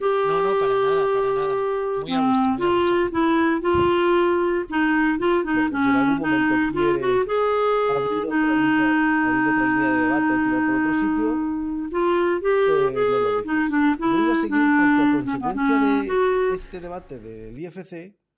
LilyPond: \new Staff \with { instrumentName = "clarinet" } { \time 4/4 \tempo 4 = 116 g'1 | c'4 f'4 e'4 f'4~ | f'4 dis'4 f'8 dis'8 cis'4 | dis'4 f'8 fis'8 gis'2 |
dis'1~ | dis'2. f'4 | g'4 gis'4 dis'8 d'8 e'4 | d'4. cis'16 b16 cis'4 fis'4 | }